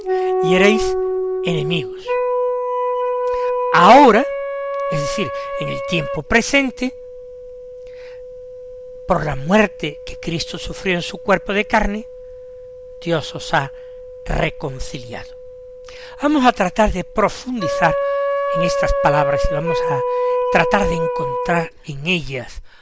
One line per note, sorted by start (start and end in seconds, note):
0.00 2.05 F#4
2.05 4.12 B4
4.12 6.19 C#5
6.19 17.57 B4
17.57 19.63 C#5
19.63 21.70 B4